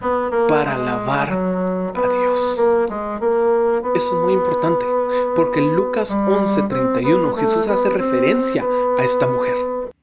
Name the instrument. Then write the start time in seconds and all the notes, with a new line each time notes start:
bassoon
0.01 B3
0.30 A#3
0.63 G#3
1.29 F#3
1.94 B3
2.56 A#3
2.89 G#3
3.19 A#3
3.82 B3
6.08 G3
6.69 C4
7.02 B3
7.35 A3
7.66 B3
7.97 C4
8.58 B3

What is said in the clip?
para alabar a Dios. Eso es muy importante, porque en Lucas 11:31 Jesús hace referencia a esta mujer.